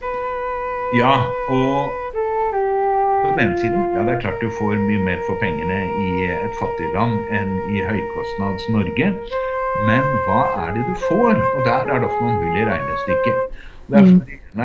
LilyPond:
\new Staff \with { instrumentName = "flute" } { \time 4/4 \tempo 4 = 142 b'1~ | b'4 a'4 g'2 | f'2 ais'2~ | ais'1~ |
ais'1~ | ais'2 c''2~ | c''4 gis'4 c''2 | gis'2 cis''4 c''4 | }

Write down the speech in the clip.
Ja, og på den ene siden, ja det er klart du får mye mer for pengene i et fattig land enn i høykostnads Norge. Men hva er det du får? Og der er det ofte noen hull i regnestykket. Derfor mm.